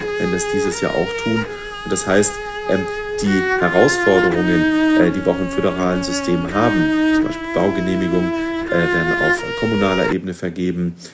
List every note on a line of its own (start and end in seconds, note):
0.00 0.72 G#4
0.72 1.44 A#4
1.45 3.25 G#4
3.26 3.59 F#4
3.59 4.32 F4
4.34 5.04 D#4
5.04 6.48 C#4
6.51 7.22 D#4
7.22 8.66 E4
8.67 9.37 F4
9.37 10.10 A#4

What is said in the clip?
werden das dieses Jahr auch tun. Und das heißt, ähm, die Herausforderungen, äh, die wir auch im föderalen System haben, zum Beispiel Baugenehmigung, äh, werden auf kommunaler Ebene vergeben,